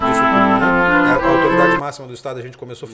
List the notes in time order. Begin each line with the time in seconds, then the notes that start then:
0.00 A3 C4 E4 A4
0.30 G3
0.59 F3 F4
0.86 D4 B4
1.18 E3 E4 G4 C5
1.48 F3 A4